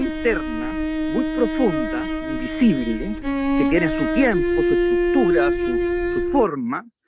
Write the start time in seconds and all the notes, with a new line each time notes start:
0.00 D#4
3.22 C#4
3.75 D#4
4.31 F4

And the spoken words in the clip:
interna muy profunda, invisible, que tiene su tiempo, su estructura, su, su forma,